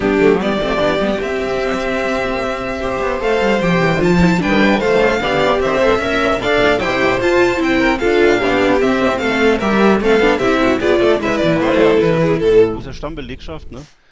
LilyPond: <<
  \new Staff \with { instrumentName = "violin" } { \time 4/4 \tempo 4 = 150 g'4 d''2 e''4~ | e''1 | f''4 g''4 a''4 g''4 | f''2 e''2 |
f''4 g''4 a''4 g''4 | f''2 e''4 f''4 | e''4 f''4 e''4 d''4 | e''8 d''8 c''4 b'4 a'4 | }
  \new Staff \with { instrumentName = "violin" } { \time 4/4 d'4 g'2.~ | g'2. c''4~ | c''2. b'4 | c''4 d''4 c''4 e''4 |
d''4 c''2~ c''8 ais'8 | a'4 g'2 a'4 | ais'4 a'4 g'8 fis'8 gis'8 a'8 | b'4. a'4 gis'8 a'4 | }
  \new Staff \with { instrumentName = "viola" } { \time 4/4 b8 a8 b8 c'8 d'8 b8 c'4~ | c'2. g'4 | a'4 g'4 f'8 e'8 d'4 | a'4 g'4. a'8 ais'4 |
a'4 g'4 f'4 e'4 | f'4 d'4 c'2 | g'4 c'8 d'8 e'4 f'4 | e'1 | }
  \new Staff \with { instrumentName = "cello" } { \time 4/4 g8 fis8 g8 a8 b8 g8 c'4~ | c'2.~ c'8 b8 | a8 g8 f8 e8 f4 g4 | a4 b4 c'4 cis'4 |
d'4 e'4 f'4 c'4 | d'4 b4 c'4 a4 | g4 a8 b8 c'4 b8 a8 | gis8 e8 a4 e4 a,4 | }
>>